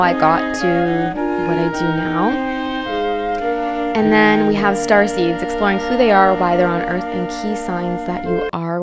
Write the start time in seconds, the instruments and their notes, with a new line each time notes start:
0.00 tuba C4, viola D#4, oboe G#4, flute D#5
0.57 viola C#4, tuba C#4, flute F5
0.85 viola D#4, flute F#5
1.13 tuba D4, viola F4, oboe A#4, flute G#5
1.71 tuba D#4, viola D#4, flute G5
2.28 tuba C4, oboe C5
2.84 tuba G#3, flute F5
3.40 tuba A#3, viola D4, oboe A#4
3.95 tuba D#3, viola D#4, flute G5
4.53 tuba A#3, viola D4, flute F5
8.24 tuba A3, oboe C5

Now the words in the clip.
I got to what I do now. And then we have star seeds, exploring who they are, why they're on earth, and key signs that you are